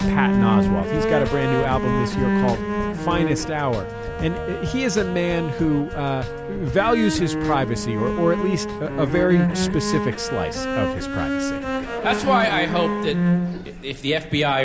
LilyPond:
\new Staff \with { instrumentName = "cello" } { \time 4/4 \tempo 4 = 142 g2 a4 ais4 | gis4 g4 gis4 dis4 | ais1~ | ais1 |
dis'4 dis4 gis2~ | gis4 cis8 dis8 f8 fis8 gis4 | ais4 c'4 cis'4. c'8 | ais8 gis8 g8 dis8 gis4 f4 | }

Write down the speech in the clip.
Patton Oswalt. He's got a brand new album this year called Finest Hour. And he is a man who uh, values his privacy, or, or at least a, a very specific slice of his privacy. That's why I hope that if the FBI